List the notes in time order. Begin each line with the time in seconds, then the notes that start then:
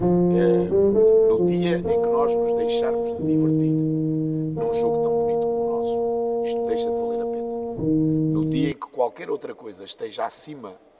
0.00 F3
0.70 G3
0.93 A3
1.38 F3
1.84 A#3
3.19 D#3
4.56 A#3
7.78 D#3